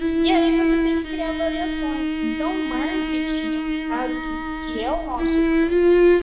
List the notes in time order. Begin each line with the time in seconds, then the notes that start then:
0.00 E4
1.04 D#4
5.19 E4
5.70 F4